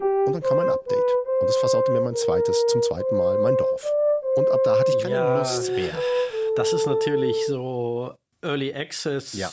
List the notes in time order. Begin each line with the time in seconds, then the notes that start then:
0.00 G4
0.41 C5
0.86 B4
1.25 C5
2.11 A#4
2.96 C5
3.82 D5
4.22 C5
5.05 B4
5.49 F#4
5.93 B4
6.30 A4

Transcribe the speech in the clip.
und dann kam ein Update. Und das versaute mir mein zweites, zum zweiten Mal mein Dorf. Und ab da hatte ich keine ja, Lust mehr. Das ist natürlich so Early Access ja.